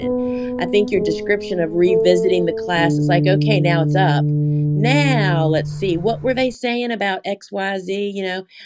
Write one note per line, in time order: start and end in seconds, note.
0.00 0.92 B3
0.95 1.85 G#3
1.85 2.74 A3
2.74 5.51 D3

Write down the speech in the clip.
And i think your description of revisiting the class it's like okay now it's up now let's see what were they saying about xyz you know?